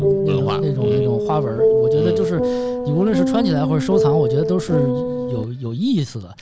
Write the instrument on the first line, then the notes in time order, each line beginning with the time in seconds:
tuba
0.00 G3
0.77 G#3
1.56 A3
2.36 B3
3.12 C4
3.89 A3
4.69 B3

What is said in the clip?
那种那种那种花纹，我觉得就是你无论是穿起来或者收藏，我觉得都是有有意思的。